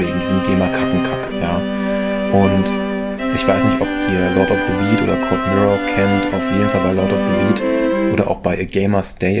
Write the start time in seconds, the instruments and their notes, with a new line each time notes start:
0.00 viola C4, cello C4, violin G4 D#5
0.62 cello C3
1.29 cello G3, viola B3, violin D5
3.17 cello C4, viola C4, violin E5
3.80 cello B3, viola D4, violin G5
4.13 viola C4
4.46 viola D4
4.77 violin F5
5.07 cello C4, viola C4, violin E5
5.68 cello B3, viola D4, violin F5
6.31 cello C4, viola C4, violin E5
6.94 cello G3, viola B3, violin D5
7.30 violin F4
7.58 cello A3, viola C4, violin E4 C5
7.91 cello G3, viola E4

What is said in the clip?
wegen diesem GEMA-Kackenkack, ja. Und ich weiß nicht, ob ihr Lord of the Weed oder Cold Mirror kennt. Auf jeden Fall bei Lord of the Weed oder auch bei A Gamer's Day.